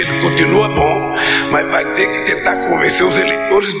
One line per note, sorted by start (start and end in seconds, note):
0.00 1.22 C#3
0.00 1.79 E4
0.00 2.39 G#4
0.00 2.41 C#5
1.22 1.82 C#4
1.79 2.41 B3
1.79 2.40 D#4
2.39 3.00 A#3
2.39 3.58 C#4
2.39 2.99 F#4
2.39 3.00 F#5
3.00 3.58 G#3
3.00 3.58 G#4
3.00 3.58 E5